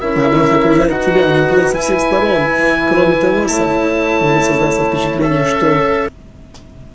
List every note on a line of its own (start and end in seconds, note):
0.00 0.87 C#4
0.00 0.88 E4
0.00 0.87 A#4
0.00 0.87 E5
0.87 1.74 D#4
0.87 1.72 F#4
0.87 3.48 B4
0.87 1.74 F#5
1.72 5.20 E4
1.72 2.57 E4
1.72 3.47 G#5
2.57 3.44 E3
3.47 5.22 A3
3.47 6.09 C#5
3.47 5.21 A5
5.21 6.09 C#4
5.21 6.09 A4
5.21 6.08 E5